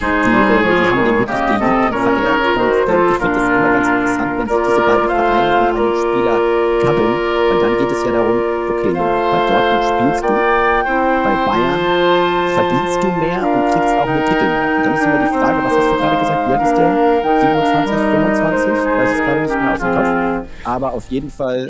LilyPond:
<<
  \new Staff \with { instrumentName = "flute" } { \time 4/4 \tempo 4 = 94 c''4 cis''4 dis''4 cis''4 | c''4 ais'2 d''4 | f''4 d''2.~ | d''2 f''2 |
g''2 a''2~ | a''4 f''4 g''2~ | g''4 f''2 g''8 f''8 | dis''4 c''4 ais'4 gis'4 | }
  \new Staff \with { instrumentName = "oboe" } { \time 4/4 gis'2 g'8 a'8 ais'4~ | ais'8 a'8 f'2 ais'4 | c''4 ais'2.~ | ais'2 c''2 |
d''4 c''2.~ | c''4 ais'2. | c''2 ais'2~ | ais'4. gis'4 g'8 f'4 | }
  \new Staff \with { instrumentName = "clarinet" } { \time 4/4 dis'4 f'8 gis8 ais8 c'8 cis'8 dis'16 f'16 | fis'8 f'8 d'2 f'4~ | f'1~ | f'1~ |
f'4 e'4 f'2~ | f'2 dis'2~ | dis'2 d'4 dis'8 d'8 | dis'2~ dis'8 cis'8 c'4 | }
  \new Staff \with { instrumentName = "bassoon" } { \time 4/4 gis8 g8 f8 dis8 cis8 c8 ais,8 cis8 | dis8 f8 ais,2 ais4 | a4 ais2.~ | ais2 a2 |
ais4 c'4 f2~ | f4 d'4 dis'4. d'8 | c'8 ais8 gis4 ais4 dis4 | g4 gis4 dis4 f4 | }
>>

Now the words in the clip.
die, äh, die haben den wirklich geliebt und verehrt. Und ähm, ich finde es immer ganz interessant, wenn sich diese beiden Vereine um einen Spieler kabbeln, weil dann geht es ja darum, okay, Junge, bei Dortmund spielst du, bei Bayern verdienst du mehr und kriegst auch einen Titel mehr. Und dann ist immer die Frage, was hast du gerade gesagt? Wie alt ist der? 27, 25? Ich weiß es gerade nicht mehr aus dem Kopf. Aber auf jeden Fall.